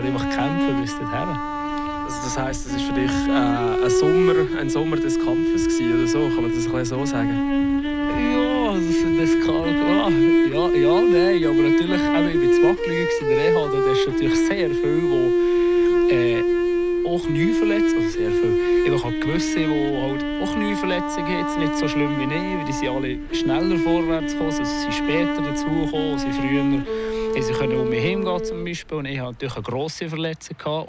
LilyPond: \new Staff \with { instrumentName = "viola" } { \time 4/4 \tempo 4 = 67 cis'4 d'2 cis'4 | fis'4 e'2~ e'8. cis'16~ | cis'8. d'4 e'4 d'8 e'8 f'16~ | f'8. e'8 d'8 f'8 ais'8 a'8 g'8 e'16~ |
e'16 f'2. e'8.~ | e'16 f'4 dis'4 d'4.~ d'16~ | d'2 e'4 d'4~ | d'4 cis'4 a2 | }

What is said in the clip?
halt einfach kämpfen bis dorthin. Also das heisst, es war für dich äh, ein, Sommer, ein Sommer des Kampfes gewesen, oder so? Kann man das ein so sagen? Ja, also das kann, ja, ja, nein, aber natürlich, eben, ich war in der Reha, da ist natürlich sehr viel, wo äh, auch Knieverletzungen, also sehr viel. Ich habe gewisse, die halt auch Knieverletzungen haben, jetzt nicht so schlimm wie ich, weil die sind alle schneller vorwärts gekommen, also sie sind später dazugekommen, sie früher sie können um mich heimgehen zum Beispiel. Und ich hatte natürlich eine grosse Verletzung gehabt.